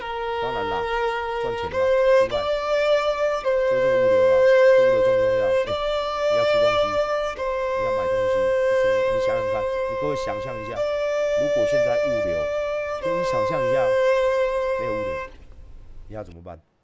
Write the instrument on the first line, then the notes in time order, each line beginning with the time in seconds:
violin
0.00 A#4
1.72 C5
2.31 D5
3.44 C5
5.66 D5
7.37 C5
10.75 D5
13.01 C5